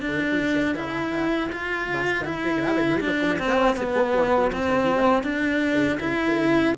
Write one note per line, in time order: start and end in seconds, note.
0.00 0.75 D4
0.75 1.50 E4
1.52 2.25 F4
2.25 3.00 E4
3.00 3.38 D4
3.39 3.76 C4
3.76 4.51 B3
4.52 5.23 C4
5.23 5.98 D4
6.00 6.75 E4